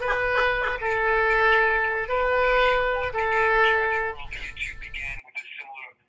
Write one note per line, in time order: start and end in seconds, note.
0.00 0.78 B4
0.81 2.08 A4
2.08 3.13 B4
3.13 4.17 A4